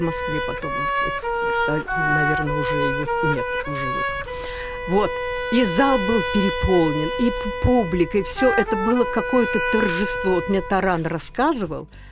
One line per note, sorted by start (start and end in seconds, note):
0.00 0.61 B4
0.61 1.21 C#5
1.22 1.82 A#4
1.87 2.45 F#4
2.45 3.06 B4
3.06 3.36 A#4
3.36 3.63 B4
3.63 4.24 C#5
4.26 8.35 B4
8.35 8.65 G4
8.66 8.94 A4
8.94 10.76 B4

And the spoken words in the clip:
Москве потом, кстати, наверное, уже его нет в живых. Вот. И зал был переполнен, и пу- публика, и все это было какое-то торжество. Вот мне Таран рассказывал,